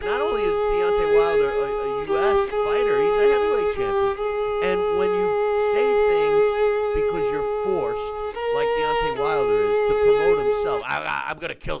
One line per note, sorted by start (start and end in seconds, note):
0.02 2.06 G#4
2.06 2.48 G4
2.50 3.75 G#4
3.75 4.17 G4
4.17 8.33 G#4
8.34 9.16 A#4
9.16 10.83 G#4